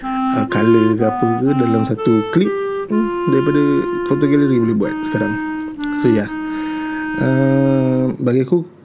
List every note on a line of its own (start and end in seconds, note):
0.02 0.48 C4
0.48 0.96 F4
0.97 1.43 B3
1.43 1.91 C4
1.95 2.41 A4
2.41 2.88 G4
2.88 4.79 F4
4.79 5.75 D#4
5.75 6.23 D4
6.24 8.15 D#4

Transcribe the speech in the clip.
uh, color ke apa ke dalam satu clip hmm, daripada photo gallery boleh buat sekarang. So yeah uh, bagi aku